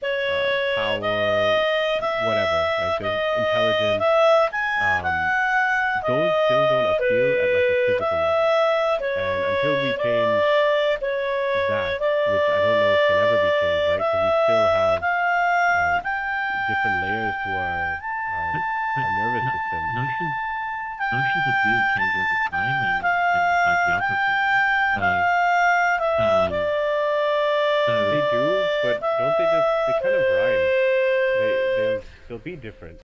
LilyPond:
\new Staff \with { instrumentName = "clarinet" } { \time 4/4 \tempo 4 = 60 cis''4 dis''4 e''4 dis''4 | e''8 gis''8 fis''4 dis''4 b'4 | e''4 cis''4 d''4 cis''4 | d''2 e''4 f''4 |
g''2 a''2~ | a''4 g''4 a''8 g''8 f''4 | g''4 f''4 e''8 d''4.~ | d''4 e''4 c''2 | }